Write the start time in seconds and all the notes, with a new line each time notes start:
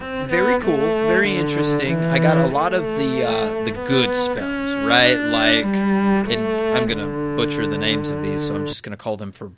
0.00 C4
0.29 B3
0.62 A3
1.23 D3
1.88 E3
2.51 A3
3.75 B3
4.39 C#4
5.01 D4
5.62 G3
6.25 A3
6.89 D3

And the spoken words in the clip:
very cool, very interesting. I got a lot of the uh, the good spells, right? Like, and I'm gonna butcher the names of these, so I'm just gonna call them for